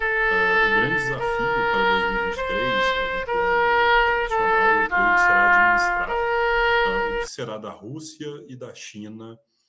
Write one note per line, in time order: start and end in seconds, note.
0.00 1.16 A4
1.19 2.37 A#4
2.37 3.26 C5
3.27 4.29 A#4
4.29 4.89 A4
4.89 6.07 F4
6.07 7.26 A#4